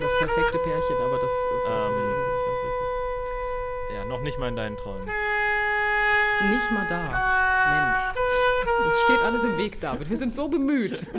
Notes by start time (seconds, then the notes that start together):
0.00 B4
0.27 A#4
0.52 B4
5.06 G#4
7.11 F#4
8.15 B4
8.65 A#4